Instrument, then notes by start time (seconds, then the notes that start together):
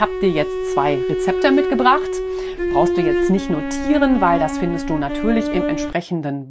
viola
0.00 F#4
2.57 F4
3.34 C#4
5.07 D4